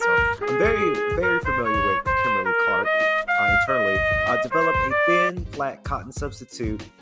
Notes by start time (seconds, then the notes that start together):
0.00 A#4
0.41 G#4
1.21 A#4
1.44 C5
1.63 C#5
2.05 C5
2.44 A#4
2.84 D#5
3.27 F5
3.67 D#5
4.50 C5
4.90 D5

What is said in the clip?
So I'm very, very familiar with Kimberly Clark uh, internally. Uh, developed a thin, flat cotton substitute